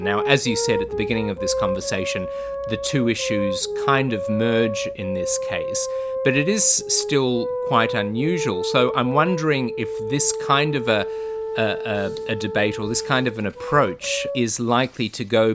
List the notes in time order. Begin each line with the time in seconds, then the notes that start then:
0.00 G#4
0.45 A#4
0.89 G#4
1.13 A#4
1.36 C5
1.79 C#5
3.16 C5
3.61 G#4
4.06 C#5
4.97 C5
6.77 G#4
7.22 B4
8.12 A4
9.01 B4
9.50 A4
13.54 B4
14.00 C#5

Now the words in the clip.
Now, as you said at the beginning of this conversation, the two issues kind of merge in this case, but it is still quite unusual. So I'm wondering if this kind of a a, a, debate or this kind of an approach is likely to go